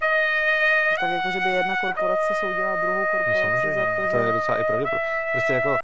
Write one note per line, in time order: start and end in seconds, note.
0.01 0.97 D#5
0.97 1.94 F#5
1.96 4.84 D#5
4.84 5.81 E5